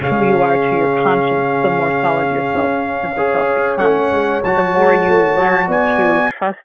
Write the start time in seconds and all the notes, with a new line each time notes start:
0.00 C#3 C#4 G#4 F5
2.53 C#4
3.15 G#4 C#5
3.77 A3 C#4 F#5
4.11 G#3
4.43 F#3 F#4 A5
4.75 G#3
5.07 A3
5.37 F#3
5.67 B3 D5 G#5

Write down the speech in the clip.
true you are to your conscience, the more solid yourself sense of self becomes, the more you learn to trust